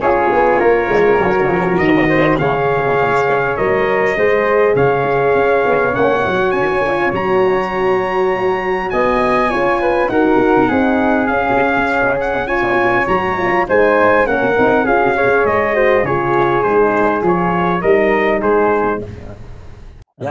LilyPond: <<
  \new Staff \with { instrumentName = "trumpet" } { \time 4/4 \tempo 4 = 101 cis''2. dis''4 | f''2 dis''2 | f''2 fis''4 gis''4 | ais''2. gis''4~ |
gis''4 fis''2 f''4~ | f''8 fis''8 gis''4 ais''4 gis''4 | fis''4 f''4 dis''4 cis''4 | c''4 cis''4 dis''4 c''4 | }
  \new Staff \with { instrumentName = "flute" } { \time 4/4 gis'4 ais'2~ ais'8 c''8 | cis''2. c''4 | cis''1~ | cis''2. dis''4 |
cis''8 b'8 ais'4 gis'2~ | gis'4 cis''2 c''4 | ais'4 gis'8 cis''4 c''8 gis'4~ | gis'2 ais'4 gis'4 | }
  \new Staff \with { instrumentName = "horn" } { \time 4/4 f'2 fis'2 | gis'2 ais'4 gis'4~ | gis'2 cis'8 fis'4 f'8 | fis'1 |
f'4 fis'4 dis'4 cis'4~ | cis'4 f'4 fis'8 f'8 dis'4 | cis'8 dis'8 f'16 fis'16 gis'4 fis'8 f'4 | dis'4 f'4 dis'2 | }
  \new Staff \with { instrumentName = "tuba" } { \time 4/4 cis'8 b8 ais8 gis8 fis8 f8 dis4 | cis2 fis4 gis4 | cis4 cis'8 b8 ais8 fis8 cis'4 | fis2. b4 |
cis'4 dis'4 c'4 cis'4~ | cis'2 fis4 gis4 | ais8 c'8 cis'4 gis4 cis4 | gis4 f4 g4 gis4 | }
>>